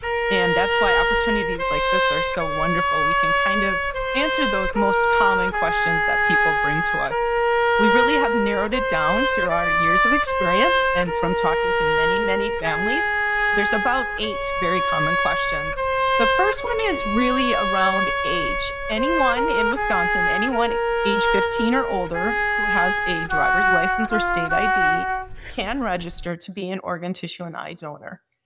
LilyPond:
\new Staff \with { instrumentName = "oboe" } { \time 4/4 \tempo 4 = 76 ais'2 c''4 cis''4~ | cis''4 c''4 ais'4 gis'4~ | gis'4 ais'2 c''4 | d''4 c''4 ais'2 |
gis'2 cis''2 | c''4 cis''2. | c''8 ais'8 gis'4 ais'2 | gis'4. fis'4 f'8 fis'4 | }